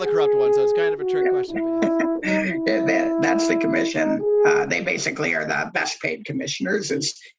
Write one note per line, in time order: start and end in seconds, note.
0.00 0.98 G#4
0.98 1.47 F#4
1.48 2.22 E4
2.22 2.47 D#4
2.49 3.95 E4
3.95 4.19 D#4
4.19 4.68 G#4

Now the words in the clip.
the corrupt one, so it's kind of a trick yeah. question, but yes. that, that's the commission. Uh, they basically are the best paid commissioners is